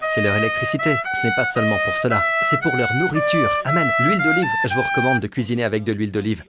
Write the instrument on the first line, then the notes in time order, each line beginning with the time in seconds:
trumpet
0.01 D#5
0.78 E5
1.04 F#5
1.54 D#5
2.09 E5
2.61 F#5
3.14 D5
3.66 E5
4.19 F5
4.41 A5
4.69 G5